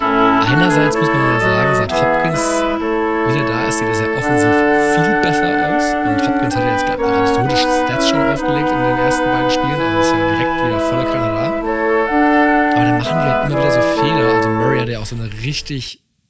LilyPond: <<
  \new Staff \with { instrumentName = "flute" } { \time 4/4 \tempo 4 = 129 a'4. b'8 cis''4 dis''4 | e''2 cis''2~ | cis''4 fis''2.~ | fis''2 g''4 fis''4~ |
fis''4 e''4 fis''2~ | fis''4 gis''2 e''4~ | e''4 cis''4 fis''2 | e''4 d''4 cis''2 | }
  \new Staff \with { instrumentName = "oboe" } { \time 4/4 e'4 fis'8 gis'8 a'2 | gis'4 b'4 a'2~ | a'1~ | a'2 b'4 cis''4 |
b'4. ais'8 b'2~ | b'1~ | b'4 a'2. | b'4 gis'4 a'2 | }
  \new Staff \with { instrumentName = "clarinet" } { \time 4/4 cis'4 d'4 e'4 fis'4 | b4 e'2.~ | e'4 d'2.~ | d'2. cis'4 |
dis'4 e'4 dis'2~ | dis'4 e'2.~ | e'2 d'2 | b4 e'2. | }
  \new Staff \with { instrumentName = "bassoon" } { \time 4/4 a,4 a4. gis8 fis4 | e4 gis4 a2~ | a4 d2. | d'4 cis'4 b4 ais4 |
b4 cis'4 b2~ | b4 e2 gis4~ | gis4 a4 d'2 | gis4 e4 a2 | }
>>